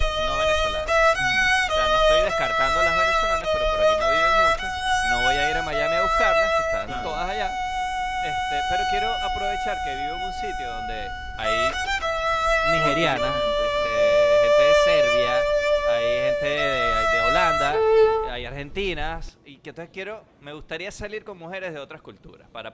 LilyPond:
\new Staff \with { instrumentName = "violin" } { \time 4/4 \tempo 4 = 105 dis''4. e''8 fis''4 dis''4 | e''2 dis''4 e''4 | fis''2 e''2 | fis''1~ |
fis''1 | e''8 fis''16 g''16 e''2 d''4~ | d''1~ | d''4 e''2 a'4 | }